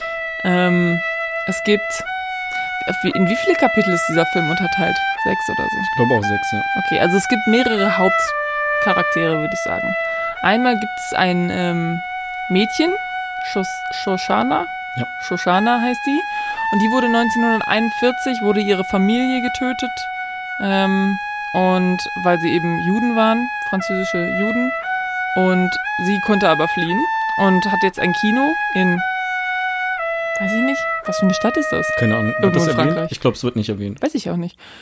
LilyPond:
\new Staff \with { instrumentName = "trumpet" } { \time 4/4 \tempo 4 = 58 e''2 fis''4 e''4 | fis''8 g''8 a''4 g''4 fis''8 e''8 | d''4 e''4 fis''2~ | fis''2. gis''4 |
a''4 gis''8 fis''2~ fis''8 | gis''2. e''4 | fis''4 gis''4 a''4 gis''4 | fis''4 e''4 dis''2 | }